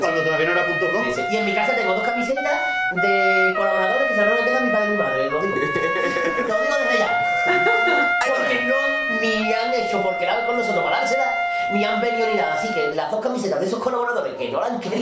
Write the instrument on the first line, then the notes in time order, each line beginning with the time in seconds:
trumpet
0.01 D#5
1.15 F5
2.35 F#5
2.96 F5
3.53 D#5
5.29 C#5
6.50 D#5
7.06 F5
8.23 D#5
9.41 F5